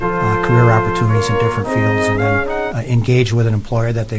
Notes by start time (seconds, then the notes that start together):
0.00 F3 F4 A4 C5
1.07 A#3 A#4 C#5
1.63 C4 D#4 G#4 D#5
2.18 C#4 F5
2.46 D#4 F#5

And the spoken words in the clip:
uh, career opportunities in different fields and then uh, engage with an employer that they